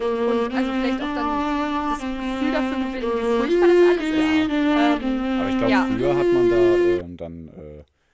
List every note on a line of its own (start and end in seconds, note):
0.00 0.50 A#3
0.50 1.00 C4
1.00 1.99 D4
1.99 2.99 C4
3.01 3.47 A#3
3.47 3.98 F4
3.99 4.49 D#4
4.49 4.99 D4
5.00 5.99 C4
5.99 6.99 F4